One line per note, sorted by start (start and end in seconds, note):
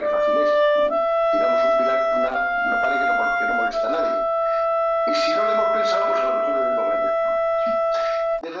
0.00 0.89 D5
0.89 2.30 E5
2.31 3.71 F5
3.71 8.40 E5